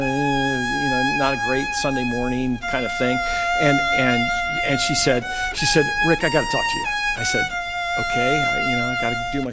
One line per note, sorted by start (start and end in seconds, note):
0.00 2.61 G#5
2.61 5.21 F5
5.21 5.53 F#5
5.57 6.20 G#5
6.20 6.84 A#5
6.84 7.17 G#5
7.17 7.49 F#5
7.50 9.45 F5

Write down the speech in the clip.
uh, you know, not a great Sunday morning kind of thing. And, and, and she said, she said, Rick, I got to talk to you. I said, okay, I, you know, I got to do my